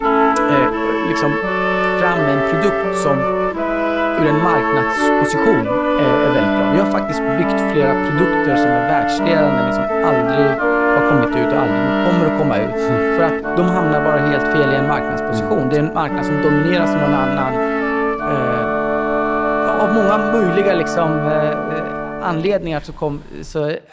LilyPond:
<<
  \new Staff \with { instrumentName = "flute" } { \time 4/4 \tempo 4 = 85 a'8 b'8 cis''4 d''4 e''4 | d''4 e''4 cis''4 a'4 | d''4 e''2 a'4 | f''4 e''2 d''4 |
e''2. d''4~ | d''2.~ d''8. e''16~ | e''4~ e''16 d''2~ d''8.~ | d''1 | }
  \new Staff \with { instrumentName = "oboe" } { \time 4/4 e'4 a'2.~ | a'4 b'4 a'2 | b'2 a'2~ | a'4 ais'4 a'8 g'8 f'4 |
ais'2 a'4 fis'4~ | fis'2~ fis'8. a'4 b'16~ | b'8. a'4 fis'2~ fis'16~ | fis'1 | }
  \new Staff \with { instrumentName = "clarinet" } { \time 4/4 cis'8 d'8 e'4 fis'4 g'4~ | g'8 fis'8 e'2 fis'8 e'8 | d'2 cis'4 d'4~ | d'2 cis'4 d'4~ |
d'2 cis'4 a4~ | a2~ a8. d'4~ d'16~ | d'8. cis'4 a2~ a16~ | a1 | }
  \new Staff \with { instrumentName = "bassoon" } { \time 4/4 a2 fis4 cis4 | fis4 gis4 a4 d'8 cis'8 | b8 a8 g4 a8 g8 fis8 e8 | d4 g4 a4 ais4 |
a8 g4. a4 d4~ | d2~ d8. fis4 g16~ | g8. a4 d2~ d16~ | d1 | }
>>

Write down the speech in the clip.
eh, liksom, fram med en produkt som ur en marknadsposition är, är väldigt bra. Vi har faktiskt byggt flera produkter som är världsledande men som aldrig har kommit ut och aldrig kommer att komma ut. För att de hamnar bara helt fel i en marknadsposition. Det är en marknad som domineras av någon annan. Eh, av många möjliga liksom, eh, anledningar så, kom, så,